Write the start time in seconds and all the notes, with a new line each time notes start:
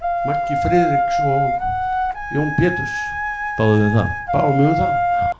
0.00 F5
1.59 F#5
2.14 G#5
4.27 F5